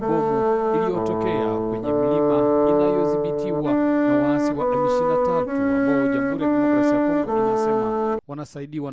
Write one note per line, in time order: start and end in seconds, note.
0.00 0.91 A3
0.92 1.81 A2
1.81 3.63 D3
3.64 4.55 D4
4.57 5.45 B3
5.45 6.36 C#4
6.40 7.26 D4
7.26 8.17 A3